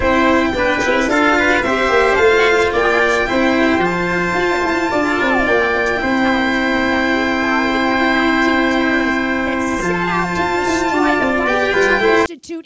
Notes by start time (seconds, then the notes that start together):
0.00 C4 E4 C5 G5
0.53 B3 D4 B4
0.84 C4 E4
1.07 D4 F4 A4 F5
1.38 B4
1.61 C4 G4 C5 E5
1.89 A#3
2.15 A3 F4 F5
2.72 A#3 D5 G5
3.26 C4 E4 C5
3.78 F3 F4
3.84 A5
4.34 F4
4.63 E4
4.90 D4 D5
5.21 C4
5.45 A#3 G5
5.97 C4 E4 C5
9.81 F3 F4 A5
10.36 F4
10.66 E4
10.91 D4 D5
11.20 C4
11.44 B3 G4 G5
11.72 G3 F4 B4
11.99 A3 E4 C5